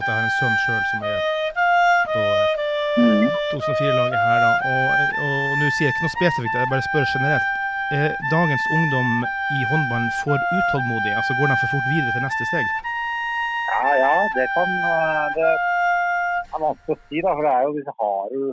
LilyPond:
\new Staff \with { instrumentName = "clarinet" } { \time 4/4 \tempo 4 = 117 g''2 dis''4 f''4 | dis''4 d''2 dis''4 | f''4 g''4 a''2 | ais''8 a''8 g''2. |
a''2 g''2 | f''4 g''2. | a''4 ais''2 a''4 | g''2 f''2 | }